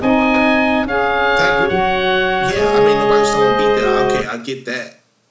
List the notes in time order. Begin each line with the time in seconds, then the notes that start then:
0.00 C4 D#4 D#5 G#5
0.84 C#4 G#4 C#5 F5
1.68 F#3 F#4 F#5
2.55 G#3 G#4 D#5
3.37 C5
3.79 F#4